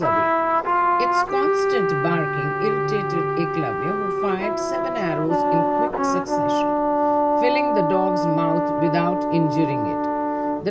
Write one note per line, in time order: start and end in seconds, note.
0.02 0.64 E4
0.64 1.27 F4
1.27 4.39 G4
4.39 5.28 E4
5.28 5.91 D4
5.97 6.27 C#4
6.27 10.63 D4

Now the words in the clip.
away. Its constant barking irritated Eklavya, who fired seven arrows in quick succession, filling the dog's mouth without injuring it. The